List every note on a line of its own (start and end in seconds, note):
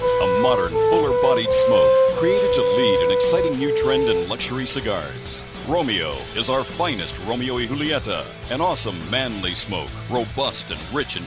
0.00 0.70 B4
0.71 1.06 A4
1.06 1.41 B4
1.44 2.14 C5
2.14 3.57 B4
3.58 4.29 A4
4.29 9.99 G4